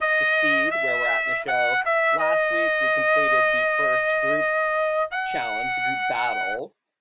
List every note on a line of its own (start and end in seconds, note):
0.00 0.71 D#5
0.71 1.44 E5
1.47 1.84 F#5
1.85 2.19 E5
2.19 5.11 D#5
5.11 6.57 F#5